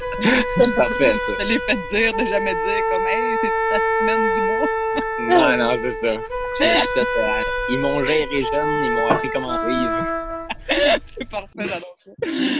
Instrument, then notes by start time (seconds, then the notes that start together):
oboe
0.00 B4
2.11 A4
6.29 B4
8.41 A4
9.46 E4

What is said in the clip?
Parfait, ça. Je l'ai fait dire de jamais dire comme Hey, c'est-tu ta semaine du mois? Non, non, c'est ça. Je me suis fait, euh, ils m'ont géré jeune, ils m'ont appris comment vivre. c'est parfait, j'adore ça.